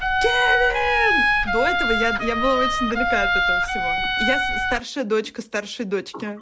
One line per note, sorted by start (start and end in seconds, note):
0.00 0.73 F#5
0.73 1.46 G#5
1.46 2.19 F5
2.19 2.93 D#5
2.95 3.67 F5
3.67 4.78 F#5